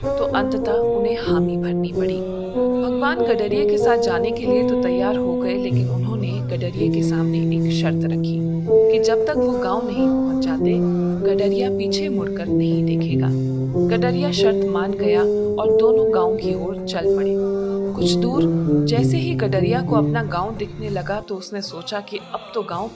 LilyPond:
\new Staff \with { instrumentName = "tuba" } { \time 4/4 \tempo 4 = 95 cis'8 c'8 ais4 f4 fis4 | b4 ais8 gis8 ais4 b4~ | b4 b,4.~ b,16 e4~ e16~ | e4.~ e16 a4 b4 c'16~ |
c'8. f4 g2 e16~ | e8. c4 f4 g4 gis16~ | gis8. a4~ a16 fis4 g4~ | g8 f8 e8 d8 c4 f8 d8 | }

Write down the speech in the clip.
तो अंततः उन्हें हामी भरनी पड़ी। भगवान गडरिये के साथ जाने के लिए तो तैयार हो गए, लेकिन उन्होंने गडरिये के सामने एक शर्त रखी कि जब तक वो गाँव नहीं पहुँच जाते, गडरिया पीछे मुड़कर नहीं देखेगा। गडरिया शर्त मान गया और दोनों गाँव की ओर चल पड़े। कुछ दूर जैसे ही गडरिया को अपना गाँव दिखने लगा तो उसने सोचा कि अब तो गाँव